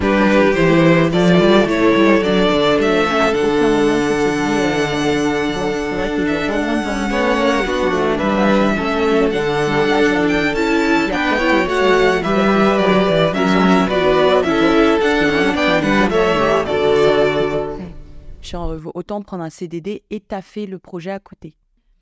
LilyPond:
<<
  \new Staff \with { instrumentName = "violin" } { \time 4/4 \tempo 4 = 108 b'4 c''4 d''4 cis''4 | d''4 e''4 fis''2~ | fis''2.~ fis''16 e''8 fis''16~ | fis''2~ fis''8. e''4~ e''16~ |
e''8. fis''4.~ fis''16 g''8 a''4 | g''4 fis''4 e''4 d''4 | e''4 d''4 e''4 fis''4 | g''8 fis''8 e''4 d''2 | }
  \new Staff \with { instrumentName = "violin" } { \time 4/4 g'2 a'2~ | a'1~ | a'1~ | a'8. cis''4 fis'4 b'4 a'16~ |
a'1 | b'8 cis''4. b'2 | ais'4 b'4 a'2 | d''8 b'8 cis''4 a'2 | }
  \new Staff \with { instrumentName = "viola" } { \time 4/4 d'4 e'4 f'4 e'4 | d'4. cis'8 d'2~ | d'1~ | d'8. cis'4 d'2 cis'16~ |
cis'8. d'2~ d'16 e'4 | d'8 e'8 fis'4 g'2 | cis'4 fis'4 e'4 d'4~ | d'4 a'8 g'8 fis'2 | }
  \new Staff \with { instrumentName = "cello" } { \time 4/4 g4 e4 f8 g8 a8 g8 | fis8 d8 a4 d2~ | d2~ d8. d'4~ d'16~ | d'16 cis'8 b8 ais8 b8 a8 g4 a16~ |
a8. d4 d'4~ d'16 cis'4 | b4 a4 g4 fis8 e8 | fis4 b4 cis'4 d'8 cis'8 | b8 g8 a4 d2 | }
>>